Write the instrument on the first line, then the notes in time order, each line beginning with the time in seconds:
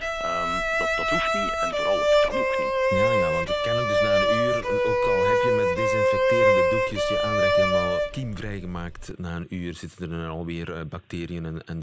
violin
0.00 E5
1.72 D5
2.30 C5
3.47 D5
4.63 B4
5.75 C5
6.95 D5